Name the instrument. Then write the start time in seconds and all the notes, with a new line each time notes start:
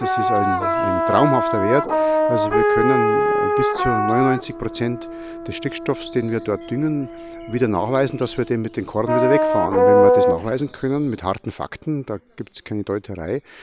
trombone
0.00 F#4
0.61 E4
1.89 D#4
2.50 G#4
3.77 F#4
4.39 E4
9.06 D#4
9.74 B3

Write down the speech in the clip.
Das ist ein, ein traumhafter Wert. Also wir können äh, bis zu 99 Prozent des Stickstoffs, den wir dort düngen, wieder nachweisen, dass wir den mit den Korn wieder wegfahren. Und wenn wir das nachweisen können mit harten Fakten, da gibt es keine Deuterei,